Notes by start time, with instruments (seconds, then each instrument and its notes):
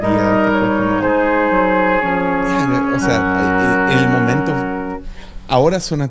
0.00 bassoon G3, clarinet D#4, oboe A#4, flute D#5
0.52 flute C#5
1.01 bassoon G#3, oboe G#4, flute C5
1.50 bassoon F#3
2.00 bassoon F3, clarinet C#4, flute C#5
2.50 bassoon C#3
2.99 bassoon F#3, oboe F#4, flute A#4